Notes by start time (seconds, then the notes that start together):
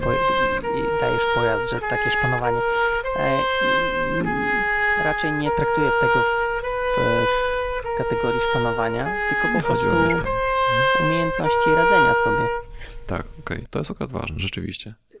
0.00 C5
0.63 A#4
1.81 G#4
2.43 A#4
3.03 C5
4.24 G#4
5.44 A#4
6.62 B4
7.84 A#4
9.03 G#4
9.63 A#4
10.24 C5
11.43 A#4